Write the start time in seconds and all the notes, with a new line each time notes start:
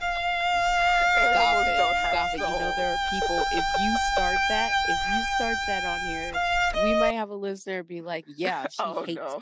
0.00 F5
2.37 G5
6.33 F5
6.73 D#5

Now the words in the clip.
Stop Animals it. don't have Stop it. You know, there are people, if you start that, if you start that on here, we might have a listener be like, yeah, she Oh, hates no.